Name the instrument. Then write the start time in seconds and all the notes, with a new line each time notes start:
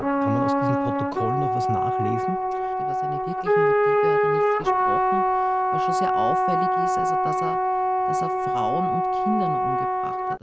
trombone
0.00 C#4
1.14 F#4
3.45 G#4
4.65 F#4